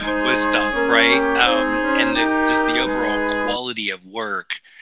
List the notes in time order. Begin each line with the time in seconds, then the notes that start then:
0.00 G#3 D#4 G#4 C5
0.71 A#3 C#4 C#5
1.10 G4
1.42 C4 D#4 G#4 C5
1.82 C#4
2.14 D#4 G4 A#4
2.82 G#3 G#4 B4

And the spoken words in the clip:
with stuff, right? Um, and the just the overall quality of work